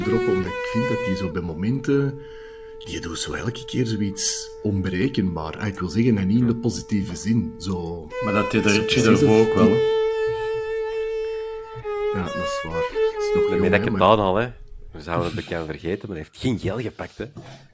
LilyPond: \new Staff \with { instrumentName = "violin" } { \time 4/4 \tempo 4 = 137 fis'4 b'2 a'4~ | a'1~ | a'1~ | a'1~ |
a'2~ a'8 b'4 a'8~ | a'1~ | a'2. gis'4 | cis''4 b'8 a'8 gis'2 | }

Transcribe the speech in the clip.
droppen, omdat ik vind dat die zo bij momenten... Die doet zo elke keer zoiets onberekenbaar. Ah, ik wil zeggen, en niet in de positieve zin. Zo... Maar dat deed de Zo Ritchie daarvoor ook wel. die- Ja, dat is waar. Dat is nog Daarmee jong, dat ik hè, maar- al, hè. We zouden het bekend vergeten, maar hij heeft geen gel gepakt, hè.